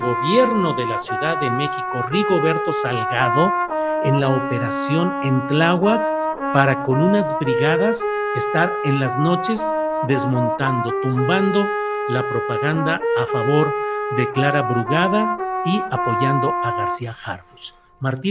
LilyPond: \new Staff \with { instrumentName = "trombone" } { \time 4/4 \tempo 4 = 113 f'2 fis'2 | gis'4. fis'8 f'4 dis'4 | cis'2. dis'4 | cis'4 dis'4 ais'4 gis'4~ |
gis'4 fis'4 dis'4 cis'8 dis'8 | f'8 g'8 gis'2. | cis'8 ais'8 gis'2 fis'4 | f'4 fis'4 f'2 | }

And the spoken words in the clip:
gobierno de la Ciudad de México, Rigoberto Salgado, en la operación en Tláhuac para con unas brigadas estar en las noches desmontando, tumbando la propaganda a favor de Clara Brugada y apoyando a García Harfus. Martí